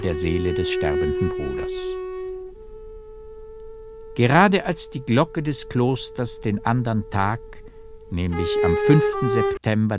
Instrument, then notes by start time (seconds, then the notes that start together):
viola
0.00 F#4
2.50 A4
8.32 G#4
9.12 G4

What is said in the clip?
der Seele des sterbenden Bruders. Gerade als die Glocke des Klosters den andern Tag, nämlich am 5. September